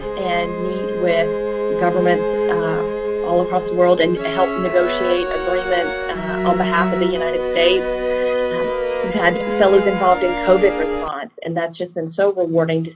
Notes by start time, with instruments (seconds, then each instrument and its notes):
0.00 cello G#3, viola G#4, violin C5 D#5
4.15 cello C#4, violin C#5 E5
4.71 cello B3
5.16 cello A#3, viola F#4, violin F#5
6.14 cello F#3, violin A#4 E5
7.13 cello B3, violin B4 D#5
8.64 cello A#3
9.09 cello G#3, viola G#4, violin F5
10.08 cello A#3, viola D4, violin A#4
10.58 violin G#4